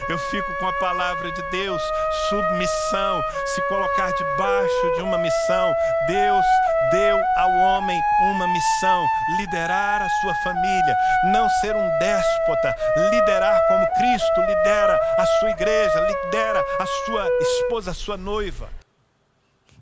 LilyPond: \new Staff \with { instrumentName = "flute" } { \time 4/4 \tempo 4 = 108 cis''2. dis''4~ | dis''2 cis''2 | b'4 e''2 fis''4 | e''4 fis''4 gis''4 a''4~ |
a''4 gis''2 fis''4~ | fis''4 e''2 dis''4 | e''4 fis''8 e''8 dis''4 e''4 | dis''4 cis''2 b'4 | }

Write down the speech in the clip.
Eu fico com a palavra de Deus: submissão, se colocar debaixo de uma missão. Deus deu ao homem uma missão: liderar a sua família, não ser um déspota, liderar como Cristo lidera a sua igreja, lidera a sua esposa, a sua noiva.